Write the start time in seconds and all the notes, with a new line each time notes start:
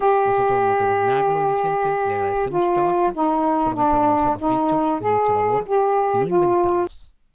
0.00 G4
2.49 F4
3.13 D#4
3.73 D4
4.39 D#4
5.00 G#4
5.66 G4
6.26 F4